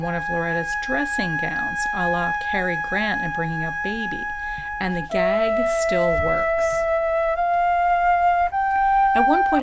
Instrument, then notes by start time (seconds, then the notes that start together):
flute
0.00 G#5
5.09 E5
7.35 F5
8.51 G5